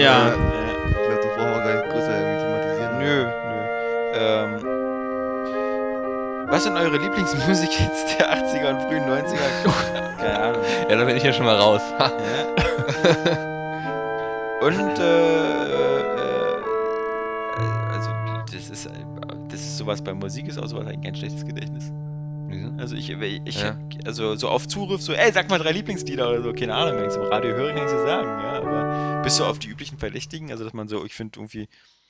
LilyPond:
<<
  \new Staff \with { instrumentName = "trumpet" } { \time 4/4 \tempo 4 = 65 dis''4. f''8 g''4 f''4~ | f''4 dis''2 f''4 | g''2 gis''4 f''4~ | f''2 g''2 |
fis''4 e''8 d''8 cis''2 | fis''1~ | fis''1~ | fis''4 e''2 d''4 | }
  \new Staff \with { instrumentName = "horn" } { \time 4/4 ais'4 c''8 d''8 dis''4 d''4~ | d''4 c''2 ais'4~ | ais'4 c''2 ais'4~ | ais'2. a'4~ |
a'4 b'4 a'2~ | a'1~ | a'1 | fis'4 b'4 a'2 | }
  \new Staff \with { instrumentName = "trombone" } { \time 4/4 g'4 gis'4 ais'2~ | ais'4 g'4 gis'8 g'8 f'4 | dis'2. d'4~ | d'2 dis'4 e'4 |
d'4 b4 e'2 | d'1~ | d'1~ | d'2 cis'4 fis'4 | }
  \new Staff \with { instrumentName = "tuba" } { \time 4/4 dis'4 gis4 dis4 ais4~ | ais4 c'2 d'4 | dis'4 c'4 f4 ais4~ | ais2 dis4 cis'4 |
d'4 gis4 a4 a,4 | d1~ | d1~ | d4 g4 a4 d4 | }
>>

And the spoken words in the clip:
Ja. irgendwie. ja. Ich glaube, das brauchen wir gar nicht größer irgendwie thematisieren. Nö, nö. Ähm, was sind eure Lieblingsmusik-Hits der 80er und frühen 90er? Keine Ahnung. Ja, da bin ich ja schon mal raus. Ha. Ja. Und äh, äh, also das ist äh, das ist sowas bei Musik ist auch sowas ein ganz schlechtes Gedächtnis. Wieso? Also ich, ich Ja. also so auf Zuruf so, ey, sag mal drei Lieblingslieder oder so, keine Ahnung, wenn ich es im Radio höre, kann ich es sagen, ja, aber bis so auf die üblichen Verdächtigen, also dass man so, ich finde irgendwie,